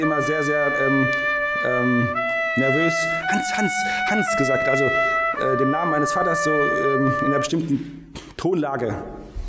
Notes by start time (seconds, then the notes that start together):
0.01 D5
2.14 E5
3.21 F#5
4.27 E5
5.35 D5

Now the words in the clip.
immer sehr, sehr ähm, ähm, nervös Hans, Hans, Hans gesagt, also äh, den Namen meines Vaters so ähm, in einer bestimmten Tonlage